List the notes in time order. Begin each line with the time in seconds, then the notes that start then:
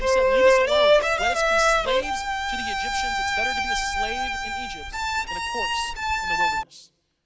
0.00 C5
0.67 D5
1.02 E5
1.17 F5
1.35 E5
1.85 C5
2.02 G5
4.92 A5
5.26 A#5
5.95 A5